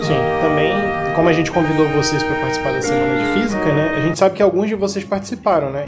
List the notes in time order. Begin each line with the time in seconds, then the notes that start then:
0.00 D#3 A#3 G4 D#5
1.50 D#4 A#4 G5
2.82 A#3 D4 F5
3.18 G#3
3.49 F#3 D#4 D#5